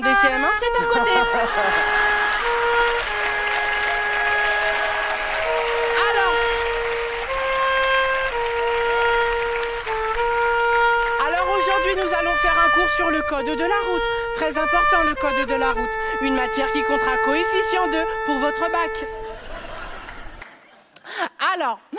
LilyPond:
\new Staff \with { instrumentName = "oboe" } { \time 4/4 \tempo 4 = 99 g'8 gis'8 ais'4. gis'4. | ais'4 gis'2.~ | gis'4 ais'2. | c''4.~ c''16 ais'2~ ais'16~ |
ais'16 a'8 ais'2 c''4 d''16~ | d''2 ais'2 | d''4 c''8 ais'8 a'2~ | a'1 | }